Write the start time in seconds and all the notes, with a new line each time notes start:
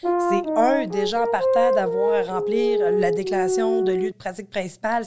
0.03 F4
0.44 D#4
0.90 G#4
1.15 A#4
1.38 C5
1.82 A#4
2.30 G#4
3.21 F#4